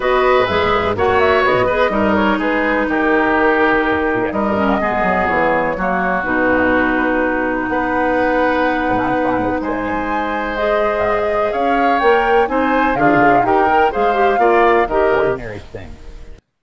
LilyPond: <<
  \new Staff \with { instrumentName = "flute" } { \time 4/4 \tempo 4 = 125 dis''4 e''4 fis''8 e''8 dis''4~ | dis''8 cis''8 b'4 ais'2~ | ais'4 dis''2 cis''4~ | cis''4 b'2. |
fis''1 | gis''2 dis''2 | f''4 g''4 gis''4 f''4 | g''4 f''2 dis''4 | }
  \new Staff \with { instrumentName = "oboe" } { \time 4/4 b'2 cis''4. b'8 | ais'4 gis'4 g'2~ | g'4 ais'4 gis'2 | fis'1 |
b'1 | c''1 | cis''2 c''4 f'4 | ais'4 c''4 d''4 ais'4 | }
  \new Staff \with { instrumentName = "clarinet" } { \time 4/4 fis'4 gis'4 fis'4. gis'8 | dis'1~ | dis'4. cis'8 b2 | ais4 dis'2.~ |
dis'1~ | dis'2 gis'2~ | gis'4 ais'4 dis'4 gis'4 | g'8 ais'8 gis'8 g'8 f'4 g'4 | }
  \new Staff \with { instrumentName = "bassoon" } { \time 4/4 b4 gis4 ais4 b4 | g4 gis4 dis2~ | dis4 g4 gis8 fis8 e4 | fis4 b,2. |
b1 | gis1 | cis'4 ais4 c'4 d'4 | dis'4 gis4 ais4 dis4 | }
>>